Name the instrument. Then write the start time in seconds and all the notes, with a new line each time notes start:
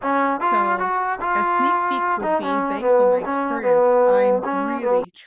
trombone
0.02 C#4
0.40 F4
0.79 F#4
1.20 F4
2.23 D#4
2.42 C#4
2.80 B3
3.25 C#4
3.61 B3
4.44 C#4
4.81 B3